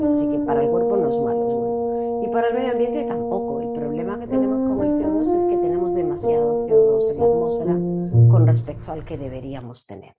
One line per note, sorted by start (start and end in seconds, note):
0.00 0.46 D4
0.46 4.27 A#3
4.30 4.77 C4
4.78 5.02 D4
5.02 5.26 D#4
5.26 6.21 F4
6.23 6.68 A#3
6.68 7.16 A3
7.18 7.64 A#3
7.64 8.11 F3
8.12 8.60 A#2